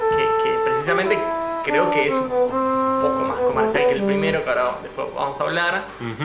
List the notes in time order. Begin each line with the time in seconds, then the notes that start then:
0.00 A4
0.86 G4
1.04 E4
1.67 D4
2.07 C4
2.28 B3
2.50 C4
3.35 B3
3.53 A3
3.76 B3
3.95 G3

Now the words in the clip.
que, que precisamente creo que es un poco más comercial que el primero, que ahora después vamos a hablar,